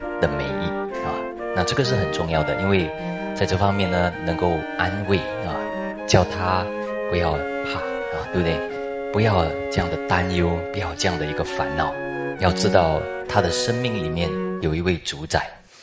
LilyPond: <<
  \new Staff \with { instrumentName = "trumpet" } { \time 4/4 \tempo 4 = 131 ais'2 c''4 d''4 | dis''4 f''4 g''2 | f''4 g''2 gis''8. g''16 | ais''4 gis''2 dis''4 |
f''4 fis''4 gis''4 f''4~ | f''1 | fis''8 gis''8 a''4 gis''4 fis''4~ | fis''4 dis''2 cis''4 | }
  \new Staff \with { instrumentName = "horn" } { \time 4/4 f'4 g'4 f'2 | g'4 ais'2.~ | ais'2. c''4 | cis''4 c''8 ais'8 c''2 |
cis''2 dis''4 cis''4~ | cis''1 | a'8 b'8 cis''4. b'8 ais'4 | cis''4 b'2 ais'4 | }
  \new Staff \with { instrumentName = "horn" } { \time 4/4 d'2 c'4 ais4~ | ais4 d'4 dis'2 | d'4 dis'2.~ | dis'2. gis'4~ |
gis'4 ais'4 gis'2~ | gis'1 | fis'2 f'4 cis'4 | fis'1 | }
  \new Staff \with { instrumentName = "cello" } { \time 4/4 ais8 a8 g4 a4 ais4 | g8 dis8 ais4 dis8 f8 g8 dis8 | ais4 dis'4 d'4 c'8 ais8 | gis8 g8 gis2. |
cis'4 c'8 ais8 c'4 cis'4~ | cis'1 | d'4 cis'4 cis4 fis4 | ais4 b4 b,4 fis4 | }
>>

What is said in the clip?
的美意啊，那这个是很重要的，因为在这方面呢，能够安慰啊，叫他不要怕啊，对不对？不要这样的担忧，不要这样的一个烦恼。要知道他的生命里面有一位主宰，